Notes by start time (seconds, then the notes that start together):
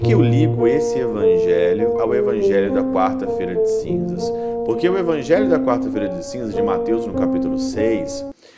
0.00 A#2
0.57 A#3
1.19 A3
1.78 A#3
2.06 G#3
2.39 G3
2.68 C4
3.25 A#3
3.53 A3
3.87 F3
4.17 A#3
5.35 C4
5.92 C#4
6.53 A#3
7.13 C4
7.75 C#4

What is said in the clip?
que eu ligo esse evangelho ao evangelho da quarta-feira de cinzas? Porque o evangelho da quarta-feira de cinzas, de Mateus, no capítulo 6,